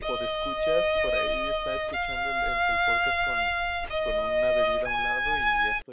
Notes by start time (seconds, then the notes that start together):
0.02 D#5
1.92 F5
3.90 D#5
4.84 G#5